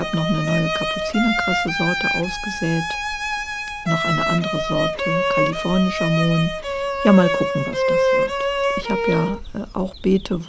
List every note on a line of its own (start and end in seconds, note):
0.00 1.10 D#5
1.13 1.67 F5
1.67 2.22 G5
2.23 3.85 G#5
3.85 4.40 E5
4.40 4.95 D#5
4.97 5.52 C#5
5.52 6.62 D#5
6.62 7.72 C#5
7.72 8.27 C5
8.27 8.82 C#5
8.83 9.38 A#4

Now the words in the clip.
habe noch eine neue Kapuzinerkresse-Sorte ausgesät, noch eine andere Sorte kalifornischer Mohn. Ja, mal gucken, was das wird. Ich habe ja äh, auch Beete,